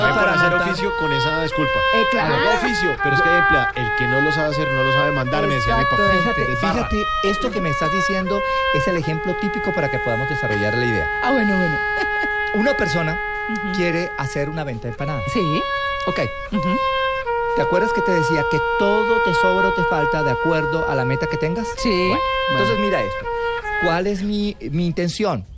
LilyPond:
\new Staff \with { instrumentName = "oboe" } { \time 4/4 \tempo 4 = 80 f'4 ais'4 c''4 ais'8 gis'8 | g'4 gis'4 c''4 cis''4~ | cis''4 dis''4 cis''4 c''4 | gis'1~ |
gis'1 | cis''2 c''4 ais'4~ | ais'1~ | ais'4 c''2 ais'8 gis'8 | }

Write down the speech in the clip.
Pueden para hacer montar- oficio con esa disculpa. Eh, claro. Hago oficio, pero es que hay empleada. El que no lo sabe hacer, no lo sabe mandar, me decía mi papá. Fíjate, esto que me estás diciendo es el ejemplo típico para que podamos desarrollar la idea. Ah, bueno, bueno. Una persona quiere hacer una venta de empanadas. Sí. Ok. ¿Te acuerdas que te decía que todo te sobra o te falta de acuerdo a la meta que tengas? Sí. Bueno, Bueno. entonces mira esto. ¿Cuál es mi, mi intención?